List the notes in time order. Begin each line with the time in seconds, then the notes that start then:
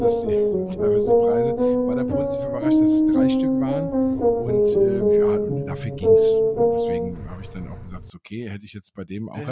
0.00 A#3
0.25 G#3
0.51 F#3
0.78 G#3
1.06 A#3
1.57 B3
2.10 C#4
2.61 D#4
3.14 C4
3.66 C#4
3.91 C4
4.20 A#3
4.47 G#3
4.73 G3
4.99 G#3
5.48 C#3
6.02 A3
6.56 A#3